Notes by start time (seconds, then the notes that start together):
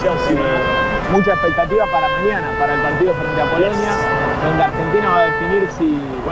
0.00 B4
0.35 C5
1.02 D5
1.69 C5
2.37 A4
3.06 B4
3.70 A4
4.39 G4
4.71 A4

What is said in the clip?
eh, mucha expectativa para mañana, para el partido frente a Polonia, donde Argentina va a definir si